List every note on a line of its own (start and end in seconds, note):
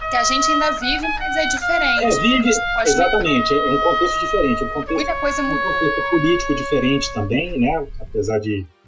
0.00 0.81 D#5
0.81 1.01 F#5
1.02 1.19 G#5
1.19 1.60 F#5
1.60 2.01 F5
2.03 2.43 D#5
2.43 2.84 F5
2.85 3.24 F#5
3.24 4.86 D#5
4.86 7.29 C#5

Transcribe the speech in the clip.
Que a gente ainda vive, mas é diferente. É, vive, exatamente, é um contexto diferente. Um contexto, Muita coisa mudou. Um contexto político diferente também, né? Apesar de